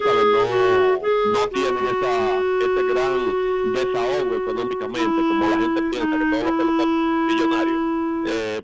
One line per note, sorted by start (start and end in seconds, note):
0.00 0.47 G#4
0.48 0.98 F#4
1.00 1.49 G#4
1.50 4.95 F#4
4.95 5.94 E4
5.96 6.41 D#4
6.41 8.39 E4